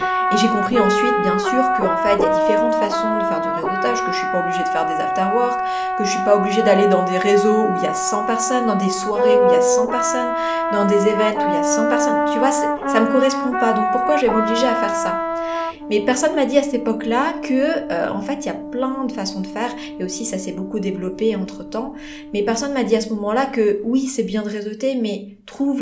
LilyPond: \new Staff \with { instrumentName = "trombone" } { \time 4/4 \tempo 4 = 82 fis'4 gis'4 fis'8 e'8 dis'4 | e'4 fis'2.~ | fis'1~ | fis'8 b4 e'2 d'8~ |
d'4. cis'4 fis'4 e'8~ | e'4. d'2~ d'8~ | d'1~ | d'1 | }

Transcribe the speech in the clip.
Et j'ai compris ensuite, bien sûr, qu'en fait, il y a différentes façons de faire du réseautage, que je suis pas obligée de faire des after-work, que je suis pas obligée d'aller dans des réseaux où il y a 100 personnes, dans des soirées où il y a 100 personnes, dans des événements où il y a 100 personnes. Tu vois, ça me correspond pas. Donc pourquoi je vais m'obliger à faire ça? Mais personne m'a dit à cette époque-là que, euh, en fait, il y a plein de façons de faire, et aussi ça s'est beaucoup développé entre temps. Mais personne m'a dit à ce moment-là que oui, c'est bien de réseauter, mais trouve